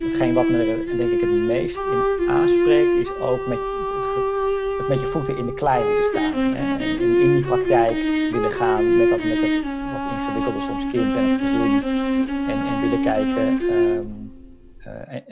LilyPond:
\new Staff \with { instrumentName = "viola" } { \time 4/4 \tempo 4 = 137 e'2 f'2 | g'4 f'2 g'4~ | g'1~ | g'4 gis'4 dis'8 c'8 cis'8 dis'8 |
f'4 fis'8 f'8 dis'4 gis'8 fis'8 | f'4 dis'4 cis'2~ | cis'4 c'4 cis'4 c'4 | cis'2 c'4 f'4 | }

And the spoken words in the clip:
hetgeen wat me er denk ik het meest in aanspreekt, is ook met het, het met je voeten in de klei willen staan. Hè? En, en, in die praktijk willen gaan met dat, met wat ingewikkelde soms kind en het gezin. En, en willen kijken um, uh,